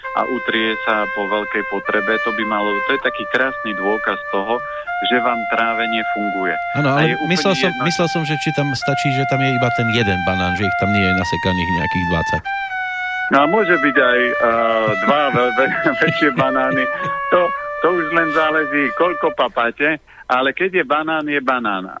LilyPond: \new Staff \with { instrumentName = "trumpet" } { \time 4/4 \tempo 4 = 99 c''2. d''4 | c''4 d''2. | f''2.~ f''8 g''8~ | g''2~ g''8 f''4.~ |
f''8 g''4 f''4 ais''4 a''8~ | a''8 g''8 fis''4 e''4 d''4 | e''4 fis''4 e''4 d''4 | cis''4 d''2. | }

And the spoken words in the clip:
a utrie sa po veľkej potrebe. To by malo, to je taký krásny dôkaz toho, že vám trávenie funguje. Áno, ale myslel som, jedno... myslel som, že či tam stačí, že tam je iba ten jeden banán, že ich tam nie je nasekaných nejakých 20. No a môže byť aj uh, dva ve- ve- väčšie banány. To, to už len záleží, koľko papáte, ale keď je banán, je banán.